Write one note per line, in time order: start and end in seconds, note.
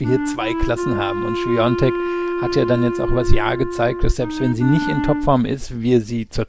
0.00 0.36 D4
0.36 0.74 E4
0.74 4.15 F4
4.17 4.55 D#4
4.56 5.32 D4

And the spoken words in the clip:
wir hier zwei Klassen haben. Und Schwiontek hat ja dann jetzt auch übers Jahr gezeigt, dass selbst wenn sie nicht in Topform ist, wir sie zur